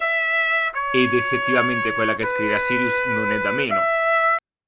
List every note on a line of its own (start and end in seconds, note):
0.00 0.73 E5
0.74 2.20 C#5
2.22 3.68 B4
3.69 4.39 E5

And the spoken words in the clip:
ed effettivamente quella che scrive a Sirius non è da meno.